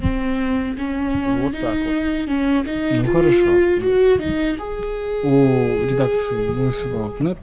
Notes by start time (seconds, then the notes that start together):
0.00 C4
0.78 C#4
1.53 D#4
2.27 C#4
2.65 D#4
3.05 F4
3.81 F#4
4.19 D#4
4.58 G#4